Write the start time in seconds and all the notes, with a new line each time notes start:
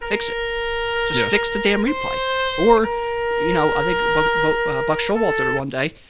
0.01 A#4
1.86 C5
2.83 A#4
5.14 A4